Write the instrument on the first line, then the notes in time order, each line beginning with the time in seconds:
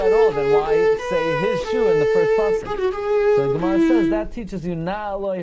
viola
0.00 A4
0.32 G#4
0.66 A4
0.98 B4
1.64 A4
2.65 G#4
2.77 F#4
2.92 G#4
3.60 E4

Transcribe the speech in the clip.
at all, then why say his shoe in the first pasuk? So the Gemara says that teaches you na'aloi